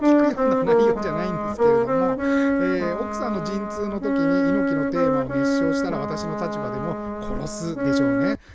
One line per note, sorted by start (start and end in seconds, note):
0.00 0.31 D4
0.36 0.65 C4
0.65 0.94 A#3
0.94 1.56 G#3
1.57 1.85 A#3
1.85 2.16 C4
2.16 2.78 C#4
2.79 3.99 G#3
3.99 4.92 C#4
4.94 5.25 C4
5.28 5.89 C#4
5.89 7.74 G#3
7.74 8.35 C#4